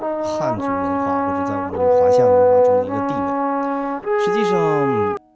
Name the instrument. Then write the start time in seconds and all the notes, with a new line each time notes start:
trombone
0.00 D#4
0.57 C#4
1.74 B3
2.86 C#4
4.03 G#4